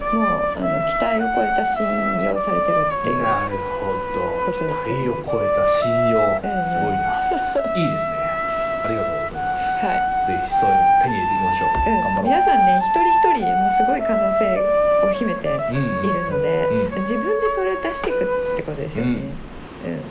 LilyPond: \new Staff \with { instrumentName = "flute" } { \time 4/4 \tempo 4 = 103 d''4 e''4 fis''4 e''4 | d''4 cis''4 b'2~ | b'4 d''4 e''4 fis''4~ | fis''4 e''2. |
fis''2 g''4 a''4~ | a''4 g''4 a''4 fis''4 | e''4 d''4 cis''8 d''16 e''16 cis''4 | b'4 cis''2 b'4 | }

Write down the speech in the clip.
もうあの期待を超えた信用されてるっていうなるほど。期待を超えた信用、ええ。すごいな。いいですね。ありがとうございます。はい、ぜひそういうの手に入れていきましょう、うん、頑張ろう。皆さんね一人一人もうすごい可能性を秘めているので、うん。うん自分でそれ出していくってことですよね、うん。